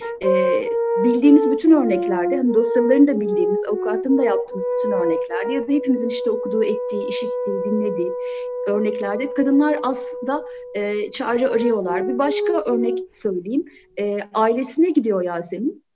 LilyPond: \new Staff \with { instrumentName = "horn" } { \time 4/4 \tempo 4 = 147 ais'8 c''4 ais'4. a'4 | f'2 ais'4. gis'8~ | gis'4 fis'4 ais'4 b'4~ | b'4 ais'4 b'2~ |
b'1~ | b'1~ | b'1 | ais'4 fis'4 gis'4 fis'4 | }